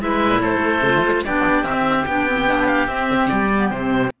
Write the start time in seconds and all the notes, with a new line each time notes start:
0.00 G#3 E4 B4 E5
0.39 A3 A4 C5
0.84 F4
1.24 B3 D4 G4 D5
1.63 C4 E5
2.05 B3 D4 G5
2.27 C4
2.47 D4
2.67 F5
2.87 C4 E5
3.28 G3 D5
3.55 B3
3.70 C3 C4 C5